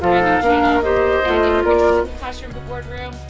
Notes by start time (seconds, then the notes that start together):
0.00 F3 F4 A4 F5
0.20 D#4
0.41 A#3 D4 A#4
0.81 G4 C5 D#5
1.25 A3 F4
1.64 A#3 A#4 D5